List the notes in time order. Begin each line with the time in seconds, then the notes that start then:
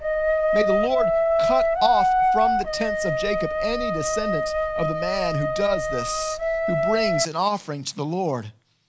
0.00 D#5
0.89 E5
1.75 F#5
2.64 D#5
6.37 E5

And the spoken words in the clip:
May the Lord cut off from the tents of Jacob any descendant of the man who does this, who brings an offering to the Lord